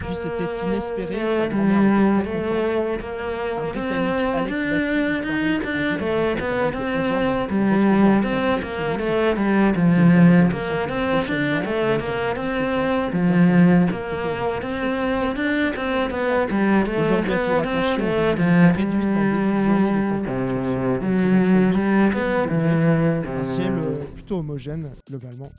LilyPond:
\new Staff \with { instrumentName = "cello" } { \time 4/4 \tempo 4 = 80 ais4. a8 g4 a4 | ais4 c'4 d'4 dis'8 d'8 | a8 b8 c'4 g4 c'8 ais8 | a8 g8 f4 ais8 c'8 d'8 a8 |
ais8 c'4 f4 ais4 c'8~ | c'8 d'8 c'8 b8 g8 a8 b8 c'8 | a8 f8 g2 c4 | fis4 g8 b8 e4 c4 | }